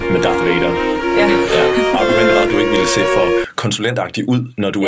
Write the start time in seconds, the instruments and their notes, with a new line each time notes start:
0.00 cello A#3, viola C#4, violin F4 A#4
0.74 cello C4, viola D#4
0.98 cello C#4, viola F4, violin A#4
1.46 cello C4, viola F#4, violin A4 D#5
1.73 cello A#3, violin A#4
1.97 cello A3, viola F4, violin C5 F5
2.45 cello A#3, violin A#4 C#5
2.99 viola F#4
3.20 viola F4